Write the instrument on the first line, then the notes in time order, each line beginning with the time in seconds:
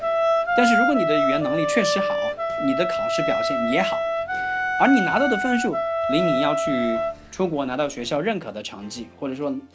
clarinet
0.00 E5
0.45 F5
0.93 E5
1.40 D5
2.36 E5
4.26 F#5
5.71 E5